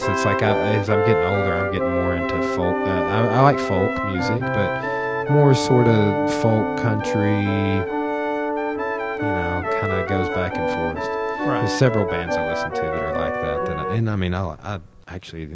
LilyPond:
<<
  \new Staff \with { instrumentName = "trumpet" } { \time 4/4 \tempo 4 = 137 c''4 g''4 f''2 | e''2 d''2 | e''4. f''8 g''4 a''4 | fis''1 |
g''2 fis''4. g''8 | a''8 g''8 fis''4 e''4 fis''4 | g''4 a''2 e''8 fis''8 | g''4 fis''8 e''8 d''4 cis''4 | }
  \new Staff \with { instrumentName = "horn" } { \time 4/4 g'2 c''4 d''4 | c''4 g'2.~ | g'4 c''8 b'8 c''4 a'4~ | a'1 |
b'4 a'2.~ | a'2 cis''8 b'8 a'4 | b'4 a'4 b'4 a'4 | d''4 cis''4. b'4 ais'8 | }
  \new Staff \with { instrumentName = "trombone" } { \time 4/4 e'4 d'4 a'4 g'4~ | g'4 c'4 d'2 | c'8 b8 c'8 d'8 e'2 | d'1~ |
d'4 e'4 d'2 | e'4 d'4 a'8 g'8 fis'8 e'8 | d'4 e'4 fis'4 e'4 | d'8 e'8 fis'2. | }
  \new Staff \with { instrumentName = "tuba" } { \time 4/4 c'4 b4 a4 b4 | c'2. b4 | c'2 c4 cis'4 | d'4 d4 d'4 c'4 |
b4 cis'4 d'2 | cis'4 d'4 a4 d'8 cis'8 | b4 cis'4 d'4 cis'4 | b4 ais4 b4 fis4 | }
>>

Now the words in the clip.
So it's like I, as I'm getting older, I'm getting more into folk. Uh, I, I like folk music, but more sort of folk country. You know, kind of goes back and forth. Right. There's several bands I listen to that are like that. That I, and I mean, I, I actually